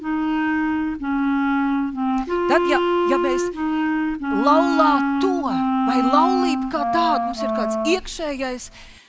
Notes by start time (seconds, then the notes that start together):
0.00 D#4
0.99 C#4
1.93 C4
2.26 F4
3.52 D#4
4.19 C#4
5.44 C4
6.73 A#3
7.35 A3